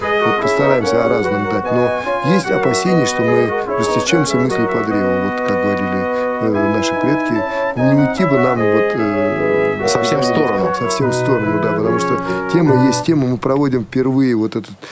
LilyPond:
<<
  \new Staff \with { instrumentName = "trumpet" } { \time 4/4 \tempo 4 = 147 dis''4 e''4 fis''2 | gis''2 fis''8 e''8 dis''4~ | dis''4 cis''4 fis''8 e''8 dis''8 e''8 | dis''1 |
gis''2 a''4 gis''8 fis''8 | e''4 dis''4 e''2~ | e''4 dis''4 cis''4 b'4~ | b'4 cis''4 ais'4 b'4 | }
  \new Staff \with { instrumentName = "horn" } { \time 4/4 b'8 ais'8 gis'4 cis''4 b'8 ais'8 | dis''4 cis''8 b'8 ais'4 b'4~ | b'8 ais'8 gis'4 cis''8 b'8 ais'4 | b'1~ |
b'2 cis''4 dis''4 | cis''4 c''4 cis''4 b'4 | cis''4. b'4 ais'8 fis'4 | gis'2 fis'2 | }
  \new Staff \with { instrumentName = "trombone" } { \time 4/4 gis'8 fis'8 e'8 dis'8 cis'4 fis'4~ | fis'4 f'4 fis'2 | gis'8 fis'8 e'8 dis'8 cis'4 fis'4~ | fis'1 |
e'2. dis'4 | e'8 fis'8 gis'2. | fis'2~ fis'8 e'8 dis'4 | e'4 cis'2 d'4 | }
  \new Staff \with { instrumentName = "tuba" } { \time 4/4 gis4 cis'8 b8 ais8 gis8 fis4 | b4 cis'4 fis4 b4 | gis4 cis'8 b8 ais8 gis8 fis4 | b1 |
e'4 dis'4 cis'4 c'4 | cis'4 gis4 cis'4 gis4 | ais4 b4 fis4 b,4 | e4 f4 fis4 b,4 | }
>>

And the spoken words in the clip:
вот постараемся о разном дать, но есть опасения, что мы растечемся мыслью по древу, вот как говорили э, наши предки, не уйти бы нам вот... Э, совсем в сторону. Совсем в сторону, да, потому что тема есть тема, мы проводим впервые вот этот